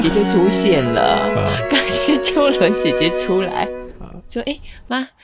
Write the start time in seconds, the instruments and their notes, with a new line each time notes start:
0.00 cello F#3, viola C#4, violin A#4 F#5
0.43 violin E5
0.82 cello G#3, viola G#4, violin B4
1.56 cello A#3, viola F#4, violin C#5
2.31 cello B3, violin B4 D#5